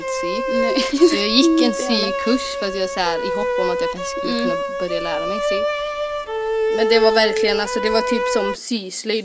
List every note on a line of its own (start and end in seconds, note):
0.00 0.92 C5
0.96 3.03 C#5
3.03 3.96 B4
3.96 4.88 C#5
4.88 6.26 D5
6.26 7.64 A4
7.64 8.56 B4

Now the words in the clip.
inte sy. Nej. Så jag gick en sykurs för att jag så här, i hopp om att jag kanske skulle Mm. kunna börja lära mig sy. Men det var verkligen, alltså det var typ som syslöjd.